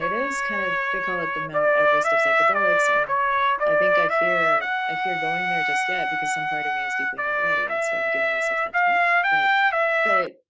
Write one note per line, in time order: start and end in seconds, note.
0.00 1.51 C#5
1.53 2.04 D5
2.04 2.54 E5
2.54 3.05 D5
3.07 3.59 C#5
3.59 4.09 D5
4.09 4.60 E5
4.60 7.17 F#5
7.17 7.68 D5
7.68 8.71 E5
8.73 9.23 F5
9.23 9.72 G5
9.72 10.23 E5